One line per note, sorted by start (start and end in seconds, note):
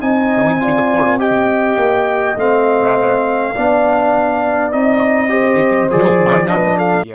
0.00 1.76 C4
0.00 0.60 D#4
0.00 0.59 D#5
0.00 1.18 G#5
0.60 1.18 F4
0.60 1.19 D5
1.18 2.36 G4
1.18 3.54 D#5
1.18 2.37 G5
1.76 2.35 A#3
2.36 3.54 A3
2.36 3.54 C4
2.36 4.71 F5
3.54 4.72 B3
3.54 4.71 D4
3.54 5.30 D5
4.71 5.89 C4
4.71 5.28 D#4
4.71 5.89 D#5
5.28 5.87 G4
5.28 6.48 C5
5.89 7.03 F3
5.89 6.46 G#4
5.89 6.48 D5
6.46 7.03 D4
6.46 6.77 B4
6.46 6.77 D#5
6.77 7.03 A4
6.77 7.03 F5